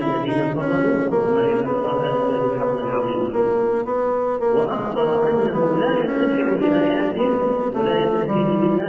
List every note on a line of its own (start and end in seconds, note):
0.00 0.27 E4
0.27 0.54 D#4
0.59 1.10 C#4
1.10 1.64 A#3
1.64 3.29 B3
3.32 3.84 A#3
3.84 4.39 B3
4.39 4.67 A#3
4.69 4.94 G#3
4.94 5.49 A#3
5.52 6.04 B3
6.04 6.59 C#4
6.59 7.14 D4
7.17 7.72 B3
7.73 8.26 A3
8.26 8.80 G3